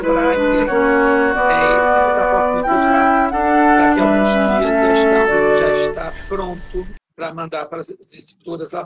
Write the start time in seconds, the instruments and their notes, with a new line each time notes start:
0.00 bassoon G#3, clarinet E4, oboe B4, flute B4
0.35 clarinet D4
0.65 bassoon A#3, clarinet C#4, oboe F#4, flute C#5
1.33 clarinet B3, bassoon B3, flute D5
2.62 clarinet E4, oboe E4, flute G5
2.69 bassoon C#4
3.29 bassoon D4, clarinet D4, oboe A4, flute F#5
3.95 bassoon G3, oboe B4, flute E5
4.31 clarinet C#4
4.47 clarinet B3
4.59 bassoon A3, clarinet C#4
4.65 oboe A4
5.26 bassoon D3, clarinet F#4, flute D5